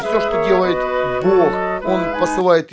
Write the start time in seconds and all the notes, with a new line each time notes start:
0.00 G#3 G#4 B4 E5
0.29 A#3 C#5
0.60 B3 F#4 B4 D#5
1.20 F#3 A4 C#5
1.50 D#5
1.80 G#3 E4 B4 E5
2.12 D#4 G#5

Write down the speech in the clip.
все, что делает Бог, Он посылает